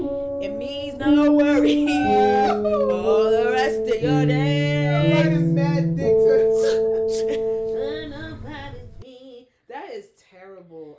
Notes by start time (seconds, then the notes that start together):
0.00 C#4
1.02 D4
2.03 G#3
3.02 A3
4.01 D3
5.00 E3
6.02 A3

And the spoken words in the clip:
It means no worry all the rest of your day. Writing mad dick to. that is terrible.